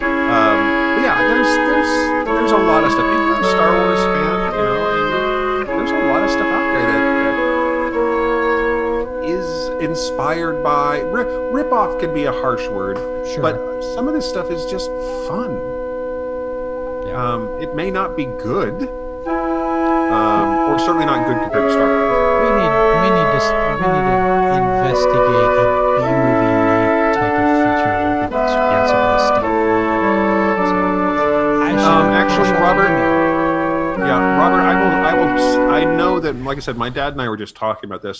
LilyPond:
<<
  \new Staff \with { instrumentName = "flute" } { \time 4/4 \tempo 4 = 53 cis''4 gis'4 cis''4 dis''4~ | dis''4 cis''2 fis''4~ | fis''1~ | fis''1~ |
fis''4 gis''2 e''4~ | e''4 fis''4 d''4 e''4 | fis''4 e''8 d''8 cis''4 d''4 | b'4 cis''4 ais'4 b'4 | }
  \new Staff \with { instrumentName = "oboe" } { \time 4/4 gis'2 cis''2 | c''4 gis'2 cis''4 | b'1~ | b'1~ |
b'2. cis''4~ | cis''2 b'4 a'4~ | a'4 b'4 a'2 | g'2 fis'2 | }
  \new Staff \with { instrumentName = "clarinet" } { \time 4/4 e'4 dis'4 e'4 a'4 | gis'8 fis'8 e'2. | dis'1~ | dis'1~ |
dis'4 e'2 gis'4 | a'4 fis'2 e'4 | d'4 b4 e'4 d'4~ | d'4 e'4 cis'4 d'4 | }
  \new Staff \with { instrumentName = "bassoon" } { \time 4/4 cis'4 b4 a8 gis8 fis4 | gis4 cis4 cis'8 b8 ais4 | b1~ | b1~ |
b4 e'4. dis'8 cis'8 b8 | a8 gis8 fis4 b4 cis'4 | d'4 gis4 a8 g8 fis8 d8 | g8 fis8 e4 fis4 b,4 | }
>>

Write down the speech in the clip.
Um, but yeah, there's there's there's a lot of stuff. If you're a Star Wars fan, you know, and there's a lot of stuff out there that that is inspired by rip, rip off can be a harsh word, Sure. but some of this stuff is just fun. Yeah. Um, it may not be good, um, or certainly not good compared to Star Wars. we need we need to we need to investigate a B movie night type of feature where we can screen Yeah. some of this Yeah. stuff. We need to look into that. So, I should Um, actually, Robert- email. Yeah, Robert, I will. I will. I know that, like I said, my dad and I were just talking about this,